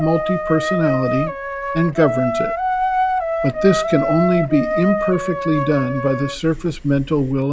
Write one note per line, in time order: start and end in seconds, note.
0.00 1.26 D#5
1.26 1.90 C#5
1.94 2.56 E5
2.56 3.19 F#5
3.19 3.51 E5
3.53 3.83 D#5
3.83 4.47 E5
4.48 5.11 D#5
5.11 6.39 C#5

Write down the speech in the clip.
multi personality and governs it but this can only be imperfectly done by the surface mental will